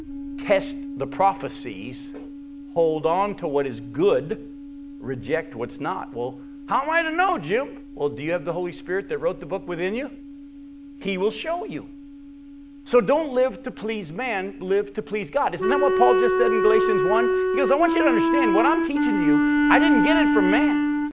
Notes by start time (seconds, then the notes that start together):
0.00 C#4
15.59 F#4
17.78 E4
18.92 D4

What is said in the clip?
test the prophecies, hold on to what is good, reject what's not. Well, how am I to know, Jim? Well, do you have the Holy Spirit that wrote the book within you? He will show you. So don't live to please man, live to please God. Isn't that what Paul just said in Galatians 1? He goes, I want you to understand what I'm teaching you, I didn't get it from man.